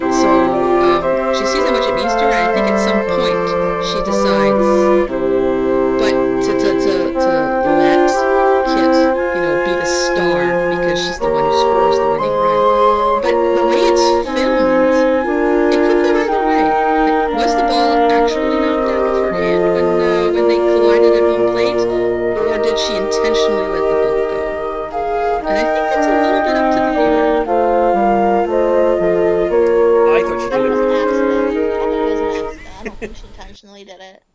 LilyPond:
<<
  \new Staff \with { instrumentName = "flute" } { \time 4/4 \tempo 4 = 59 c''8 d''8 e''4 f''8 e''8 d''4~ | d''4 c''2 g''4~ | g''4 gis''2 ais''4 | c'''4 ais''4 gis''2 |
g''4 f''4 dis''2 | d''4. dis''2~ dis''8~ | dis''8 f''8 g''2 f''4 | dis''4 cis''4 c''4 ais'4 | }
  \new Staff \with { instrumentName = "horn" } { \time 4/4 g'4 c''2. | b'4 g'2 c''4~ | c''2. cis''4 | c''8. cis''4~ cis''16 c''4 ais'4~ |
ais'2. a'4 | ais'1~ | ais'4 dis''4. d''8 c''8 ais'8 | c''8 a'8 ais'4 gis'2 | }
  \new Staff \with { instrumentName = "viola" } { \time 4/4 e'8 f'8 g'4 a'2 | g'8 f'8 e'2~ e'8 f'8 | g'8 e'8 f'2 g'4 | gis'4 f'4 dis'4 f'4 |
dis'4 d'4 dis'8 g'8 f'4~ | f'2 g'2~ | g'8 gis'8 ais'4 dis'4 f'4~ | f'2 dis'2 | }
  \new Staff \with { instrumentName = "bassoon" } { \time 4/4 c4 c'8 b8 a8 g8 f4 | g4 c2 c'8 d'8 | e'8 c'8 f'4 f4 ais4 | gis4 ais4 c'4 d'4 |
dis'4 ais4 c'4 f4 | ais4 ais,4 dis2~ | dis4 dis'8 d'8 c'8 ais8 a8 g8 | a8 f8 ais4 c'8 cis'8 dis'4 | }
>>